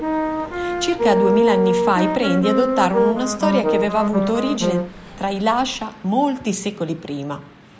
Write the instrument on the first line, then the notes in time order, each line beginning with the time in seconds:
bassoon
0.00 D#4
0.50 F4
0.98 A#3
1.95 D#4
2.20 C#4
2.41 C4
2.92 A#3
3.14 G#3
3.40 G3
3.62 D#3
3.86 G#3
4.11 G3
4.32 G#3
4.60 F3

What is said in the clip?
Circa duemila anni fa i Prendi adottarono una storia che aveva avuto origine tra i Lascia molti secoli prima.